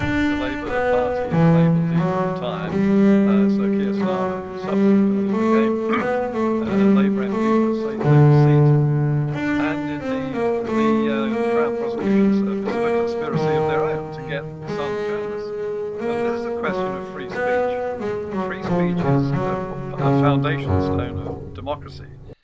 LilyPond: \new Staff \with { instrumentName = "double bass" } { \time 4/4 \tempo 4 = 90 d'4 b4 e4 fis4 | g2 fis4 g4 | a4 b8 a8 g4 a4 | d2 d'4 c'8 ais8 |
a4 ais4 g4 ais4 | dis2 gis2 | ais4 fis4 b4 gis8 fis8 | f8 cis8 fis4 cis4 fis,4 | }